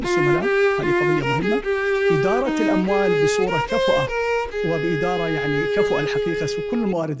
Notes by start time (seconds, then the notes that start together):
0.03 F4
0.41 G4
0.82 F4
1.21 A#4
1.42 G#4
1.63 G4
2.44 D#4
2.87 G#4
3.47 A#4
3.68 C5
4.07 A#4
4.51 G#4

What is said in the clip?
الزملاء هذه قضية مهمة إدارة الأموال بصورة كفؤة وبإدارة يعني كفؤة الحقيقة في كل الموارد